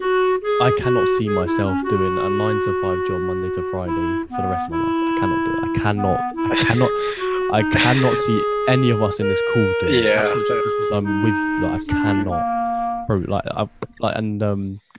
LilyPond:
\new Staff \with { instrumentName = "clarinet" } { \time 4/4 \tempo 4 = 147 fis'4 gis'4 fis'4 gis'8 e'8 | cis'8 fis'2.~ fis'8~ | fis'4. e'4 b4 e'8~ | e'2~ e'8 b4 e'8~ |
e'8 gis'4 fis'4 dis'4 gis'8~ | gis'2~ gis'8 ais'4.~ | ais'4 gis'2 dis'4~ | dis'4 d'4 ais2 | }